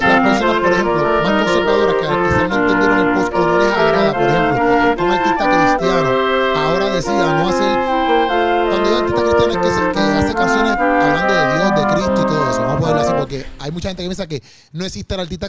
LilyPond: <<
  \new Staff \with { instrumentName = "flute" } { \time 4/4 \tempo 4 = 145 f''4 c''4 d''4 dis''8 d''8 | c''2 ais'2 | d''4 e''4 f''2 | a''4 g''4 e''2~ |
e''4 f''8 g''8 gis''4 g''4 | f''4 dis''4 d''4 c''4 | ais'4 f''2 dis''4 | d''4 c''2 d''4 | }
  \new Staff \with { instrumentName = "oboe" } { \time 4/4 a'8 ais'8 c''8 a'8 ais'2~ | ais'4 a'4 f'2 | ais'2 c''4 ais'4 | c''4 d''4 c''2~ |
c''4 ais'4 c''2~ | c''2 ais'4 a'4 | g'4 f'4 g'2~ | g'8 f'8 dis'2 d'8 c'8 | }
  \new Staff \with { instrumentName = "clarinet" } { \time 4/4 c'4 f'2 dis'8 f'8 | g'4 f'8 dis'8 d'2 | f'4 g'4 f'8 dis'8 d'4 | f'8 e'8 d'4 g'2~ |
g'4 f'2 e'4 | f'2.~ f'8 dis'8 | d'4 c'4 d'4 c'4 | b4 g4 a4 ais4 | }
  \new Staff \with { instrumentName = "bassoon" } { \time 4/4 f8 g8 a8 f8 ais8 a8 g8 f8 | dis4 f4 ais,2 | ais4 a8 g8 a4 ais4 | f'4 b4 c'2~ |
c'4 cis'4 c'4. ais8 | a2 ais4 f4 | g4 a4 b4 c'4 | g4 c2 ais,4 | }
>>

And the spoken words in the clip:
que las personas, por ejemplo, más conservadoras que quizás no entendieron el post o no les agrada, por ejemplo, Que un artista cristiano ahora decida no hacer. Cuando digo artista cristiano es que, se- que hace canciones hablando de Dios, de Cristo y todo eso. Vamos a ponerlo así, porque hay mucha gente que piensa que no existe el artista